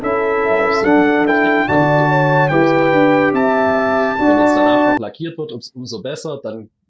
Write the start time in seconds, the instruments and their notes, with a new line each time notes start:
0.00 tuba C#4, trombone E4, horn A4, trumpet E5
0.83 tuba D4, trombone D4, trumpet F#5
1.26 trombone E4, trumpet G5
1.67 tuba D3, trombone F#4, horn D5, trumpet A5
2.09 horn C#5
2.48 tuba E4, trombone G4, horn B4, trumpet G5
2.92 tuba D4
3.32 tuba C4, horn E5, trumpet A5
4.18 tuba D4, trombone F#4, horn D5